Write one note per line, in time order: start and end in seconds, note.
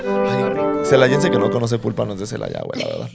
0.00 0.52 G3
0.00 0.39 B3
0.00 0.78 G4
0.00 0.54 B4
0.42 0.55 C4
0.52 1.04 D3
0.52 0.80 D4
0.52 1.06 A4
0.81 1.07 A3
0.81 1.05 F#4
1.05 1.57 G3
1.05 1.60 B3
1.05 1.57 D4
1.05 1.59 G4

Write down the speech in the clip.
rico, Ay, rico. Celayense que no conoce Pulpa no es de Celaya, güey, la verdad.